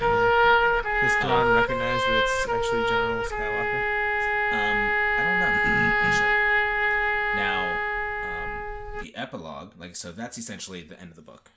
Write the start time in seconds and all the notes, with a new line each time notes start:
0.00 A#4
0.84 G#4
1.27 A#4
1.68 C5
2.47 A#4
3.30 G#4